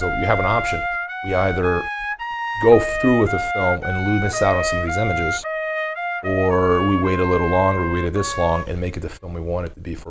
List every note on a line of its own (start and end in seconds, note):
0.00 1.08 F5
1.08 1.62 F#5
1.62 2.16 G#5
2.18 2.71 A#5
2.71 3.25 D#5
3.26 3.80 F5
3.81 4.32 F#5
4.32 4.86 D#5
4.86 5.41 F5
5.43 5.95 D#5
5.95 6.22 F5
6.23 6.50 D#5
6.50 7.03 C#5
7.03 8.11 C5
8.14 8.68 C#5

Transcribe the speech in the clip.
So you have an option. We either go through with the film and lose miss out on some of these images, or we wait a little longer. We waited this long and make it the film we want it to be for